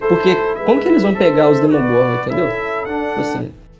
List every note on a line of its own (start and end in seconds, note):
0.00 0.57 A3
0.00 1.14 E4
0.00 0.57 A4
0.00 0.55 C5
0.55 1.15 G#3
0.55 1.14 B4
0.55 1.69 E5
1.14 1.72 A3
1.14 1.70 A4
1.14 1.71 C5
1.70 2.29 B3
1.70 2.27 F#4
1.70 2.28 B4
1.70 2.29 D5
2.29 2.86 C#4
2.29 2.87 E4
2.29 3.41 A4
2.29 2.85 E5
2.85 3.41 D4
2.85 3.41 F#5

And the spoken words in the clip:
Porque como que eles vão pegar os Demogorgon, entendeu? Tipo assim.